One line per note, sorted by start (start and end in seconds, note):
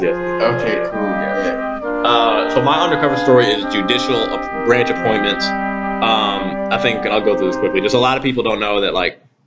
0.00 0.92 F3
0.00 0.91 F4
0.00 0.90 G#4
0.00 0.45 C5
0.46 0.91 D5
0.90 1.35 G3
0.90 1.36 A#3
0.90 1.79 G4
0.90 1.79 D#5
1.35 1.80 G#3
1.35 1.81 C4
1.79 2.70 A#3
1.79 4.48 D4
1.79 2.26 F4
1.79 2.23 D5
2.23 2.71 G4
2.23 2.67 D#5
2.69 3.57 B3
2.69 3.61 G#4
2.69 3.58 F5
3.57 4.47 C4
3.57 8.09 G4
3.57 6.30 D#5
4.48 4.95 D#3
4.48 6.72 C4
4.95 5.38 F3
5.38 7.17 G3
6.30 7.19 D5
6.75 7.17 B3
7.17 8.08 C3
7.17 8.06 D#4
7.17 8.08 C5